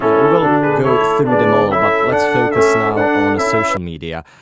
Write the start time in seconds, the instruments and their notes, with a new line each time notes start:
0.00 tuba A3, trombone C#4, horn E4, trumpet A4
0.41 tuba D3, trombone D4, horn F#4
0.61 horn G#4, trumpet B4
0.82 tuba A3, trombone E4, horn A4, trumpet C#5
1.24 tuba B3, trombone D4, horn G#4, trumpet D5
1.69 tuba C#4, trombone E4, horn A4, trumpet E5
2.09 trombone D4, tuba D4, trumpet F#5
2.51 tuba A3, trombone C#4, trumpet E5
2.94 tuba D4, trombone D4, trumpet F#5
3.37 tuba C#4, trombone E4, trumpet E5
3.68 horn B4